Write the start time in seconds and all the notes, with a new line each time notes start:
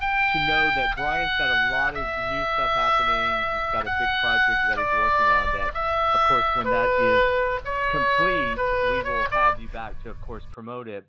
0.00 G5
0.96 F#5
1.94 E5
3.85 F#5
4.76 D5
5.74 E5
6.64 B4
7.65 C#5
8.56 B4
9.03 C#5
9.30 D5